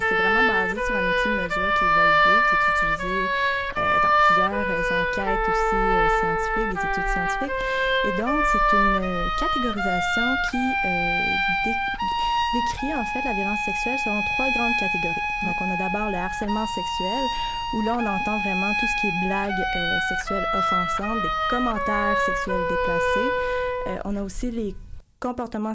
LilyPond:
\new Staff \with { instrumentName = "oboe" } { \time 4/4 \tempo 4 = 80 a'4 b'4 d''2 | cis''4 d''4 b'4 a'4~ | a'4 g'4 c''4 d''4 | dis''4 f''4 g''2 |
ais''4 gis''2.~ | gis''2 ais''2 | gis''2 fis''4 e''4 | dis''4 cis''4 b'2 | }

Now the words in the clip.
s'est vraiment basé sur un outil de mesure qui est validé, qui est utilisé euh, dans plusieurs euh, enquêtes aussi euh, scientifiques, des études scientifiques. Et donc, c'est une euh, catégorisation qui dé- décrit en fait la violence sexuelle selon trois grandes catégories. Donc, on a d'abord le harcèlement sexuel, où là, on entend vraiment tout ce qui est blagues sexuelles offensantes, des commentaires sexuels déplacés. On a aussi les comportements